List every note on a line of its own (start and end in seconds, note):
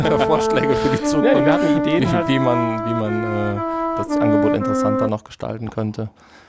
0.00 0.99 A3
0.99 2.01 D4
2.02 3.04 E4
3.05 3.55 F4
3.55 4.06 E4
4.08 4.58 D4
4.58 5.09 C4